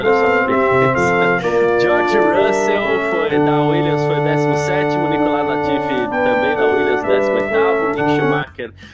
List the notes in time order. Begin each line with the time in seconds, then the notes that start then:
0.00 A3 C4 A4 F5
0.23 B3
0.44 C4 G4
0.50 E5
0.70 C3
0.94 F3 A4 F5
1.41 A#3 F4 D5
1.88 D4
2.09 A3
2.34 G3 A#4 E5
2.80 A3 C#4 A4
3.29 D3 D4 F#5
5.16 D4
5.63 C#4
6.08 B3 B4 G5
6.56 A3 F#4 F#5
7.03 G3 B4 E5
7.48 A3 C#4 A4
7.96 D3 D4 F#5
8.18 C#4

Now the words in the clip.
Olha só que beleza. George Russell foi da Williams foi o 17, Nicolas Latifi também da Williams, o 18, Mick Schumacher